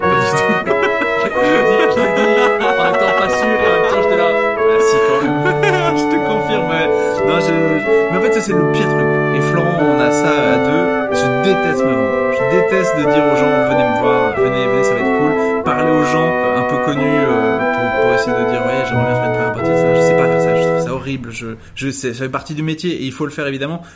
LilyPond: <<
  \new Staff \with { instrumentName = "trumpet" } { \time 4/4 \tempo 4 = 92 cis''8 dis''8 e''4 dis''4 e''4 | fis''8 e''8 dis''4 e''4 cis''4 | fis''2. e''4~ | e''4 d''2 fis''4~ |
fis''4 g''4 e''2 | fis''4 g''8 fis''8 e''2 | dis''2 e''8 fis''8 g''4 | fis''2 e''2 | }
  \new Staff \with { instrumentName = "horn" } { \time 4/4 ais'4 gis'8 ais'8 b'2 | cis''4 b'2 a'4~ | a'2 b'2 | a'4 fis'2 d''4~ |
d''2 c''4. e''8 | d''4. c''8 b'4 a'4 | b'2 a'4 b'8 c''8 | a'8 c''8 b'8 a'8 gis'2 | }
  \new Staff \with { instrumentName = "trombone" } { \time 4/4 fis'4 e'4 fis'4 gis'4 | fis'2 e'2 | d'1 | cis'4 a2 a'4~ |
a'4 g'2 a'8 c''8 | a'4 d'4 g'4 fis'8 e'8 | fis'2 e'2~ | e'4 dis'4 b2 | }
  \new Staff \with { instrumentName = "tuba" } { \time 4/4 fis4 cis'4 b8 a8 gis4 | ais4 b8 a8 gis4 a4 | d4 d'8 cis'8 b8 a8 g4 | a4 d2 d'4 |
c'4 b4 c'8 b8 a4 | d'8 c'8 b8 a8 g4 c'4 | b2 c'4 b8 a8 | b4 b,4 e2 | }
>>